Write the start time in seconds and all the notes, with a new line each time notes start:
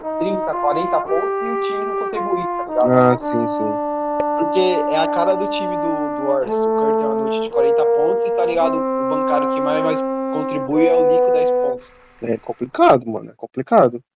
0.00 D#4
0.52 F4
1.07 G4
2.14 F4
2.67 D#4
3.19 D4
6.45 A3
7.50 A#3
8.57 C4
10.70 B3